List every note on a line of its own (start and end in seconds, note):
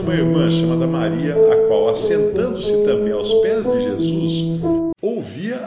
0.03 1.32 E3
1.32 1.98 A3
2.00 2.32 G#3
2.32 2.62 F#3
2.62 3.28 G#3
3.28 3.61 A3
3.64 3.95 B3
3.95 4.61 E3
4.63 4.93 E4